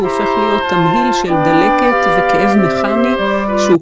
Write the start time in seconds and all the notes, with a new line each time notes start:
0.00 E4 G4 C5 A#5
0.63 F4 A5
1.26 B3 D4 D5 G5
1.89 G4 F5
2.53 C4 E5
2.87 C5
3.17 G3 D5
3.47 F4 B4